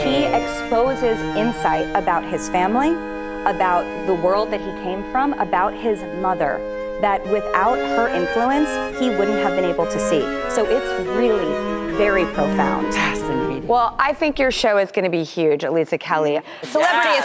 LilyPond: <<
  \new Staff \with { instrumentName = "violin" } { \time 4/4 \tempo 4 = 141 f''2 g''2~ | g''4 gis''2.~ | gis''1~ | gis''1~ |
gis''4 dis''4 f''4 g''4 | gis''4 f''2 dis''4 | e''4 fis''4 dis''2 | cis''4 dis''8 cis''8 b'4 ais'4 | }
  \new Staff \with { instrumentName = "violin" } { \time 4/4 ais'1~ | ais'4 b'2.~ | b'1~ | b'2 c''2~ |
c''2 cis''2 | dis''4 cis''2 c''4 | cis''2 b'2 | g'8 gis'8 ais'4. gis'4 g'8 | }
  \new Staff \with { instrumentName = "viola" } { \time 4/4 d'2 dis'2~ | dis'1~ | dis'1~ | dis'1~ |
dis'4 gis'2 ais'4 | gis'1~ | gis'4 fis'2~ fis'8 e'8~ | e'4 dis'2. | }
  \new Staff \with { instrumentName = "cello" } { \time 4/4 ais,4 ais4 dis2~ | dis4 gis2.~ | gis1~ | gis1~ |
gis2 cis'4 c'8 ais8 | c'4 cis'2 gis4 | cis'8 b8 ais4 b8 ais8 gis4 | ais8 gis8 g4 gis4 dis4 | }
>>